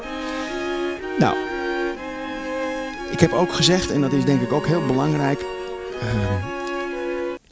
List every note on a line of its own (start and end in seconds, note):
0.00 0.48 C4
0.00 0.49 D#4
0.00 0.98 D#5
0.00 1.00 G#5
0.48 0.97 C#4
0.48 0.98 F4
0.98 1.49 D#4
0.98 1.47 F#4
0.98 1.95 A#4
0.98 1.96 G5
1.47 1.95 C#4
1.47 1.96 F4
1.95 2.93 C4
1.95 2.95 D#4
1.95 2.94 C5
1.95 3.93 G#5
2.96 3.95 C#4
2.96 3.93 F4
2.96 5.90 C#5
3.93 4.43 F#3
3.93 6.39 F#4
3.93 5.91 A#5
4.43 4.93 G#3
4.95 5.93 A#3
5.90 6.40 B3
5.90 6.39 D#5
5.90 7.37 G#5
6.40 7.37 C#4
6.40 7.37 F4
6.40 6.90 C#5
6.91 7.37 B4